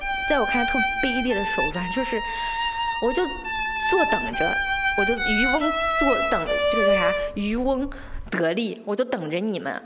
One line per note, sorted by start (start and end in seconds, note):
0.00 1.29 G5
1.29 1.72 A5
1.73 3.44 A#5
3.44 4.29 A5
4.33 5.17 G5
5.17 5.59 F#5
5.59 6.45 E5
6.46 7.32 D5